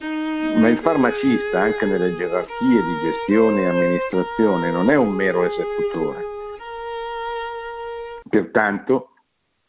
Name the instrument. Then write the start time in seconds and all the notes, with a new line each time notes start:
violin
0.00 D#4
0.81 G#4
2.48 A#4
3.29 C5
4.12 A#4
4.95 G#4
6.58 A#4